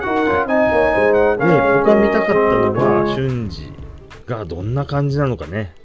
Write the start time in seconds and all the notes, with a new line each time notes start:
0.00 D#4 F#4 A#4 F#5
0.26 C#4 F4
0.46 C4 D#4 D#5 G#5
0.71 A#3 C#5
0.92 G#3 C5
1.13 F#5
1.37 A#3 C#4 C#5 F5
1.62 G#3
1.83 F#3 A#4 D#5
2.27 G#3 C4 G#4
2.55 F#4
2.74 C#3 G#3 F4 C#5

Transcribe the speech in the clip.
はい。で、僕が見たかったのは、瞬時がどんな感じなのかね。